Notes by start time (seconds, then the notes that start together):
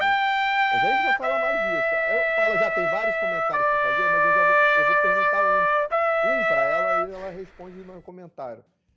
0.00 G5
1.22 E5
3.52 D5
5.91 E5